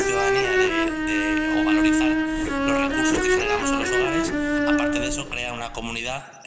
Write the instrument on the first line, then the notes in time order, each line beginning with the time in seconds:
cello
0.00 G4
0.44 F#4
0.68 E4
0.87 D#4
2.48 C#4
2.90 D#4
3.17 F#4
3.40 G#4
3.61 C#4
3.84 F#4
4.04 E4
4.30 D4